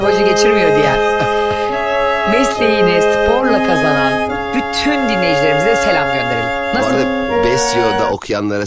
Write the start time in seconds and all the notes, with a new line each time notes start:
0.00 G#3 G#4 C5 D#5
1.69 C#4 C#5 E5
2.54 G#3 C5 D#5
3.41 C4 D#5 G#5
4.28 C#4 C#5 F5
6.84 C4
7.27 A#3 A#4
7.52 F#5